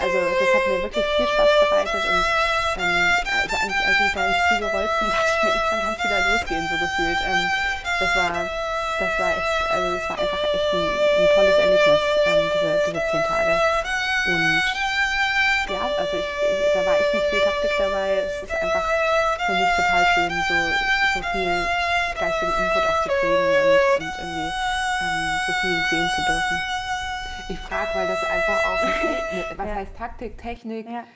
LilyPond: \new Staff \with { instrumentName = "violin" } { \time 4/4 \tempo 4 = 65 c''4 d''4 e''4 f''8 g''16 a''16 | g''8 f''8 e''4. f''8 g''4~ | g''8 f''8 e''2 d''4~ | d''2 e''4 fis''4 |
g''4 d''2. | e''4 f''4 g''4 f''4 | e''4 cis''4 fis''2~ | fis''2 e''2 | }